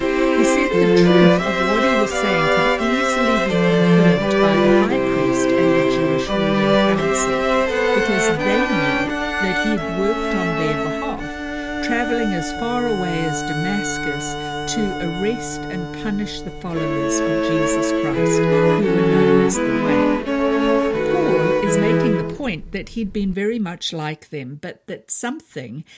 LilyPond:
<<
  \new Staff \with { instrumentName = "violin" } { \time 4/4 \tempo 4 = 86 c''4. d''8 e''4 f''4 | e''4 d''2 c''4~ | c''4 d''4 e''4 fis''4 | g''4 fis''4 e''2 |
fis''1~ | fis''1 | cis''2 b'4 a'4 | b'4 cis''4 b'2 | }
  \new Staff \with { instrumentName = "violin" } { \time 4/4 g'4 a'8 b'8 c''4 d''4 | c''2 b'4 g'4~ | g'4 b'4 c''2 | b'4 a'2.~ |
a'1~ | a'1~ | a'2 gis'4 fis'4 | e'8 d'8 cis'4 fis'4 e'4 | }
  \new Staff \with { instrumentName = "viola" } { \time 4/4 e'4 f'4 g'2~ | g'4 a'4 g'8 f'8 e'4~ | e'4 g'2 a'4 | d'2 cis'2 |
d'1~ | d'1 | e'2~ e'8 d'8 cis'4 | b4 a2 gis4 | }
  \new Staff \with { instrumentName = "cello" } { \time 4/4 c'4 f4 c'4 b4 | c'4 f4 g4 c4~ | c4 g4 c'4 b8 a8 | b8 cis'8 d'4 a2 |
d'2 d2~ | d1 | a2 e4 fis4 | gis4 a4 dis4 e4 | }
>>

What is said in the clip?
He said the truth of what he was saying could easily be confirmed by the high priest and the Jewish ruling council, because they knew that he had worked on their behalf, traveling as far away as Damascus to arrest and punish the followers of Jesus Christ, who were known as the Way. Paul is making the point that he'd been very much like them, but that something